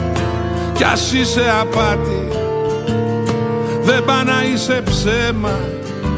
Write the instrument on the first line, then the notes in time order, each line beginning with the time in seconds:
horn
0.00 F4
1.15 A#4
2.26 A4
2.82 A#4
4.23 A4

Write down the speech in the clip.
κι ας είσαι απάτη δεν πά να είσαι ψέμα.